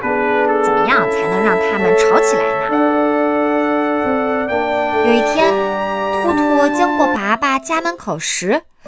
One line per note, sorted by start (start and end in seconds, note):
0.00 0.90 B3
0.00 0.90 D4
0.00 0.91 G#4
0.00 0.46 B4
0.47 0.89 A4
0.89 1.79 C#4
0.89 1.78 E4
0.89 1.79 A4
0.89 2.68 E5
1.78 2.68 A3
1.78 4.47 A4
1.78 2.68 C#5
2.68 4.02 D4
2.68 6.95 D5
2.68 4.48 F#5
4.04 4.49 C4
4.48 4.92 A#3
4.48 5.39 D4
4.48 5.37 G5
4.92 5.36 A3
5.37 6.27 G3
5.37 6.73 G4
5.37 6.26 A#5
6.28 7.16 D4
6.28 7.16 A5
6.73 7.16 F4
6.98 7.16 C5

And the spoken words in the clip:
怎么样才能让他们吵起来呢？有一天，突突经过拔拔家门口时，